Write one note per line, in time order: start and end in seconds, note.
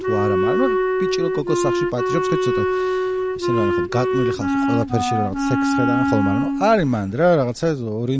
0.00 1.43 F#4
1.43 1.91 F4
1.94 3.38 F#4
3.38 3.87 F4
3.88 4.36 F#4
4.36 4.84 C#4
4.86 5.30 B3
5.30 6.75 C#4